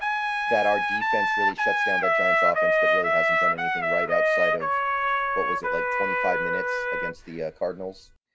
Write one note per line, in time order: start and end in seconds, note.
0.00 1.00 G#5
1.00 1.52 A5
1.57 2.02 G#5
2.02 2.53 E5
2.54 3.03 D#5
3.03 3.54 E5
3.57 3.82 F#5
3.82 4.07 E5
4.08 4.60 D#5
4.60 5.62 C#5
5.62 7.16 B4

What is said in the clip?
that our defense really shuts down that Giants offense that really hasn't done anything right outside of what was it like 25 minutes against the uh, Cardinals.